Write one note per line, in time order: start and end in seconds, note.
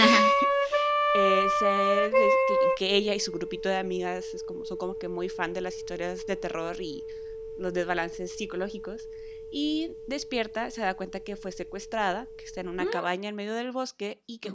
0.00 0.68 C#5
0.70 2.10 D5
2.11 2.78 C5
2.78 12.90 A4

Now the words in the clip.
eh, eh, des- que, que ella y su grupito de amigas es como, son como que muy fan de las historias de terror y los desbalances psicológicos. Y despierta, se da cuenta que fue secuestrada, que está en una Mm. cabaña en medio del bosque y que Mm.